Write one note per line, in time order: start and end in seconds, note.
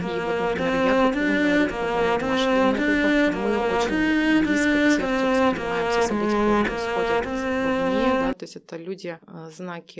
0.00 0.56 A#3
0.58 1.13 C4
1.13 1.69 D4
1.69 2.20 A#3
2.20 2.75 C4
2.77 3.32 D4
3.32 3.88 A#3
3.88 4.44 D#4
4.44 4.99 D4
4.99 5.55 C4
5.56 6.09 A#3
6.09 6.65 G#3
6.67 7.23 A#3
7.24 8.33 C4